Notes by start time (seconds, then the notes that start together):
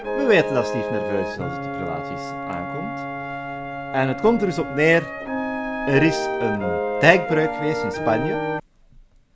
0.00 G#3 D#4 C5 G#5
1.37 C#3 C#4 G#4 F5
4.59 C#4
4.92 D#5
5.26 C4 D#4 G#5
5.91 A#3 G4 G5
6.59 G#3 C5 F5
7.26 A#3 D4 A#4
7.93 D#3 D#4 G5
8.29 D4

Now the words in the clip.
We weten dat Steve nerveus is als het op relaties aankomt. En het komt er dus op neer, er is een dijkbreuk geweest in Spanje.